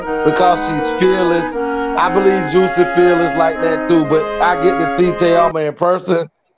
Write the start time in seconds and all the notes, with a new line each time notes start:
0.00 D#3 D#4 A#4 F#5
0.51 G#3 B4
0.76 A#3
1.01 B3 E4 G#5
1.28 D#4
1.50 A#3 C#4 A#4 F#5
2.00 C4 D#4 G#4
2.52 C#4 F5
3.53 C4 D#4 D#5
4.02 G#3 G#4 C5
4.50 C#4 C#5 F5
5.01 G#3 C5 D#5
5.29 F#4